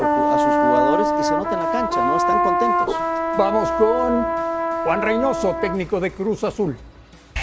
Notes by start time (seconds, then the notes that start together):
0.00 D4
1.43 E4
1.90 F4
2.89 E4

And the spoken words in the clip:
ju- a sus jugadores y se nota en la cancha, ¿no? Están contentos. Vamos con Juan Reynoso, técnico de Cruz Azul.